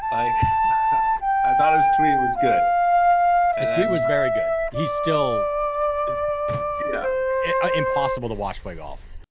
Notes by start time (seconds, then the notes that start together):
0.00 A5
1.20 G5
2.35 F5
3.52 E5
4.73 D5
7.02 C5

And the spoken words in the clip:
Like, I thought his tweet was good. His tweet was very good. He's still yeah uh, impossible to watch play golf.